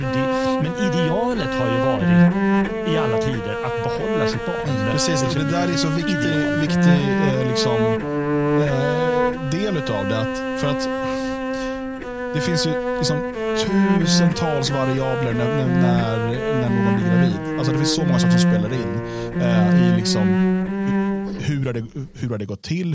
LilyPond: \new Staff \with { instrumentName = "cello" } { \time 4/4 \tempo 4 = 90 c'4 b4 c'4 f8 g8 | a4 ais4 a8 ais8 c'4 | cis'4 d'4 f8 g8 a4 | d4 b4 c'2~ |
c'2 b2 | a8 g8 f8 ais8 c'8 ais8 a8 f8 | ais8 a8 g8 f8 dis4 f4 | ais,4 f4 fis4 g4 | }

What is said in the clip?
Och det, men idealet har ju varit i alla tider att behålla sitt barn. Precis, och det Liksom, där är så viktig, ideal. viktig eh, liksom, eh, del av det. Att, för att det finns ju liksom tusentals variabler när, när, när, någon blir gravid. Alltså det finns så många saker som spelar in eh, i liksom hur har, det, hur har det gått till?